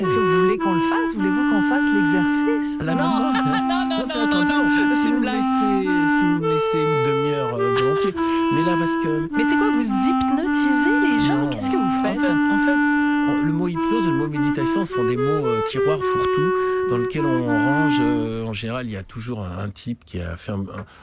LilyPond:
\new Staff \with { instrumentName = "clarinet" } { \time 4/4 \tempo 4 = 105 fis'4 e'4 d'2~ | d'4 c'2~ c'16 d'8.~ | d'4~ d'16 c'4 d'4 a'8.~ | a'4~ a'16 g'4 e'4.~ e'16~ |
e'16 d'4 c'4 d'4.~ d'16~ | d'16 c'4 d'2~ d'8. | e'4 d'8 e'8 fis'8 gis'8 a'8 g'8 | fis'2 e'8 d'4. | }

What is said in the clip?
est-ce que vous voulez qu'on le fasse? Voulez-vous qu'on fasse l'exercice? Non, non, non, non, non, non. C'est Si une vous me blague. laissez, si vous me laissez une demi-heure euh, volontiers. Mais là, parce que Mais c'est quoi Vous hypnotisez les gens? Non. Qu'est-ce que vous faites? En fait, en fait, le mot hypnose et le mot méditation sont des mots euh, tiroirs fourre-tout dans lequel on range. euh, en général, il y a toujours un, un type qui a fait un, un-